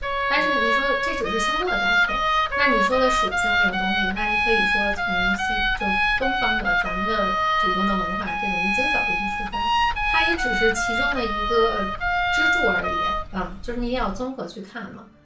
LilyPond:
\new Staff \with { instrumentName = "oboe" } { \time 4/4 \tempo 4 = 145 cis''2. dis''4 | f''4 dis''4 cis''4 dis''4 | f''4 fis''4 gis''2 | f''4 fis''4 gis''4 fis''4 |
f''8 dis''2.~ dis''8 | gis''2. ais''4 | gis''4 fis''4 f''4 dis''4~ | dis''4 f''2 dis''4 | }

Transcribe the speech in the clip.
但是你说这只是星座的搭配，那你说的属性这种东西，那你可以说从西就是东方的咱们的祖宗的文化这种易经角度去出发，它也只是其中的一个支柱而已啊，就是你也要综合去看嘛，